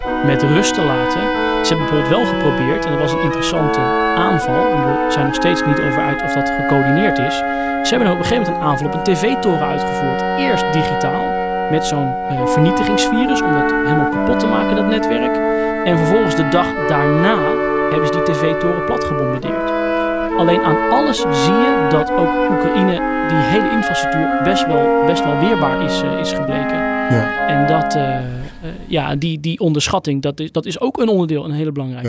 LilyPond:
<<
  \new Staff \with { instrumentName = "flute" } { \time 4/4 \tempo 4 = 68 fis''2 gis''2 | fis''2 gis''4 f''4~ | f''4 gis''4 fis''2~ | fis''1 |
e''2. d''4~ | d''2 e''4 cis''4 | fis''2 gis''4 f''4~ | f''4 dis''2 f''4 | }
  \new Staff \with { instrumentName = "oboe" } { \time 4/4 b'2.~ b'8 cis''16 dis''16 | cis''4 b'8 a'8 gis'2~ | gis'2 ais'2~ | ais'2 b'4 fis'4 |
b'4 a'2.~ | a'2 b'4 a'4 | cis''4 b'8 a'8 gis'2 | ais'2 gis'2 | }
  \new Staff \with { instrumentName = "clarinet" } { \time 4/4 dis'2 e'2~ | e'4 dis'2 cis'4~ | cis'1~ | cis'2 d'2~ |
d'2 cis'4 fis'4~ | fis'2 e'2 | cis'4 d'4 dis'4 cis'4~ | cis'2 c'4 gis4 | }
  \new Staff \with { instrumentName = "bassoon" } { \time 4/4 b,4 b8 a8 gis8 fis8 e4 | a4 b4 c'4 cis'4~ | cis'4 f4 fis2~ | fis2 b4 a4 |
g4 a4 a,4 d4~ | d2 gis4 a4 | ais4 b4 c'4 cis'8 c'8 | ais8 gis8 fis4 gis4 cis4 | }
>>